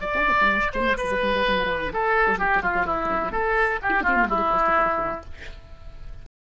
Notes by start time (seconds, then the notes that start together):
0.00 D5
0.73 C5
0.97 B4
1.93 A4
2.39 G4
2.62 F4
2.86 E4
3.32 A4
3.81 G4
4.03 F4
4.29 E4